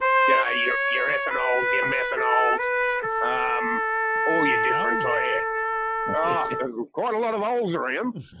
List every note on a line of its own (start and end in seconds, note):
0.00 0.43 C5
0.43 1.29 C#5
1.29 2.15 B4
2.16 2.58 A4
2.58 3.01 B4
3.02 6.69 A4